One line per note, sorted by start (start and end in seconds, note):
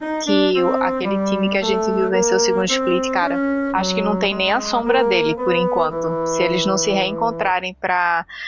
0.00 0.26 D#4
0.26 0.52 D4
0.54 1.03 C4
1.03 1.56 G3
1.60 2.11 A3
2.11 2.64 A#3
2.68 3.21 C4
3.21 3.75 C#4
3.76 4.29 F#3
4.29 4.83 G#3
4.84 5.36 A#3
5.36 5.88 B3
5.88 7.49 E3